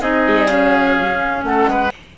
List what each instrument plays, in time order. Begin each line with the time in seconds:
0.00 bassoon C4, clarinet D#4, oboe G#4, flute D#5
0.47 bassoon C#4, clarinet C#4, flute F5
1.43 bassoon A3, oboe A4, flute F#5
1.67 bassoon G#3, oboe B4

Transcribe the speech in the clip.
Et euh,